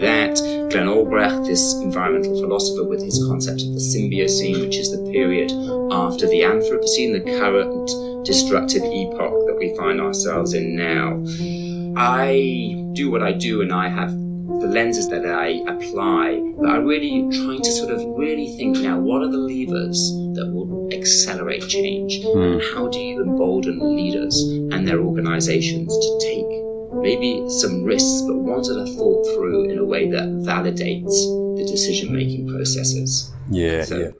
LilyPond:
\new Staff \with { instrumentName = "tuba" } { \time 4/4 \tempo 4 = 58 d'4 c'4 g4 c4 | g4 c'8 b8 a4 b4 | c'8 ais8 a8 g8 f8 e8 f4~ | f2 f'4. e'8 |
d'8 c'8 ais4 c'4 f4 | fis4 g8 a8 b8 c'8 d'8 d8 | e4 a4 b4 c'8 b8 | a8 g8 f4 g4 c4 | }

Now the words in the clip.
that. Glenn Albrecht, this environmental philosopher with his concept of the Symbiocene, which is the period after the Anthropocene, the current destructive epoch that we find ourselves in now. I do what I do and I have the lenses that I apply, but I'm really trying to sort of really think now, what are the levers that will accelerate change? Mm. And how do you embolden leaders and their organizations to take maybe some risks, but ones that are thought through in a way that validates the decision making processes. Yeah, so.